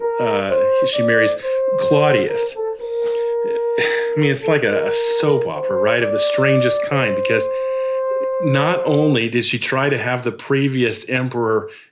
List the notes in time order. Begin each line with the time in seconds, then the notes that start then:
0.00 A#4
0.48 C5
0.92 D5
1.41 C5
2.27 A#4
2.55 A4
2.79 A#4
4.40 A4
4.60 A#4
5.54 C5
5.99 D5
6.91 C5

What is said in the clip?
Uh, she marries Claudius. I mean, it's like a, a soap opera, right, of the strangest kind, because not only did she try to have the previous emperor